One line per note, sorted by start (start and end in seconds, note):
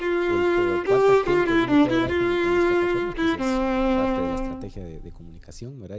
0.00 0.85 F4
0.85 1.26 G4
1.26 1.46 F4
1.46 1.67 E4
1.67 1.88 D4
1.89 2.08 E4
2.08 3.14 F4
3.17 3.38 E4
3.38 4.65 C4